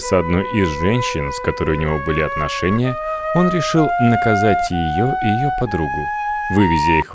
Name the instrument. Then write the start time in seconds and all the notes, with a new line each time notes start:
flute
0.01 B4
1.85 C#5
2.83 D#5
3.75 F5
4.70 F#5
5.65 G#5
6.58 A#5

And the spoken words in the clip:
с одной из женщин, с которой у него были отношения, он решил наказать ее и ее подругу, вывезя их